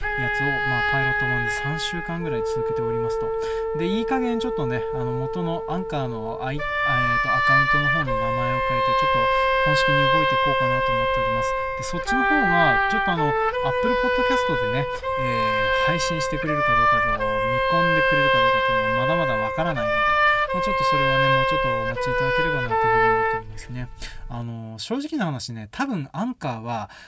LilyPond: \new Staff \with { instrumentName = "oboe" } { \time 4/4 \tempo 4 = 82 gis'2. a'4~ | a'1~ | a'4 d''2 c''4~ | c''1~ |
c''8 g'4. a'8 b'4.~ | b'8 c''2 d''4 c''8~ | c''2. d''4 | c''2 b'4 a'4 | }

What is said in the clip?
やつを、まあ、パイロット版で3週間ぐらい続けておりますと。で、いい加減ちょっとね、あの、元のアンカーのアイ、えーと、アカウントの方の名前を変えてちょっと本式に動いていこうかなと思っております。でそっちの方はちょっとあの Apple Podcast でね、えー、配信してくれるかどうかを見込んでくれるかどうかっていうのはまだまだわからないので、まあ、ちょっとそれはねもうちょっとお待ちいただければなというふうに思っておりますね。あの正直な話ね多分アンカーは、